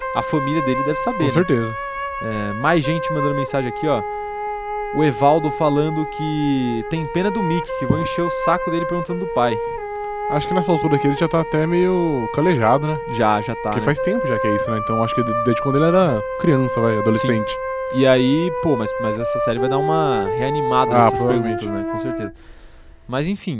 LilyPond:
\new Staff \with { instrumentName = "flute" } { \time 4/4 \tempo 4 = 86 c''2 cis''2 | c''4 gis'2.~ | gis'2 ais'4 c''4~ | c''4 ais'4 gis'2 |
ais'1 | c''4 d''2 c''4~ | c''2 b'4 c''8 d''8 | g'4 a'4 g'8 f'8 e'4 | }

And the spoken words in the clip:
a família dele deve saber, Com né? certeza. É, mais gente mandando mensagem aqui, ó. O Evaldo falando que tem pena do Mickey, que vão encher o saco dele perguntando do pai. Acho que nessa altura aqui ele já tá até meio calejado, né? Já, já tá. Porque né? faz tempo já que é isso, né? Então acho que de- desde quando ele era criança, vai, adolescente. E aí, pô, mas, mas essa série vai dar uma reanimada Ah, nessas perguntas, né? Com certeza. Mas enfim,